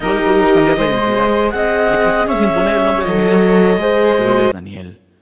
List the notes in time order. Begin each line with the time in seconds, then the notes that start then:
0.00 D#4 G4 A#4 D#5
0.77 G#3 G#4 C5
1.50 C4 D#5 F#5
2.26 C#4 C#5 E5
3.02 F#3 A4 D#5
3.77 G#3 G#4 C5
4.18 F#4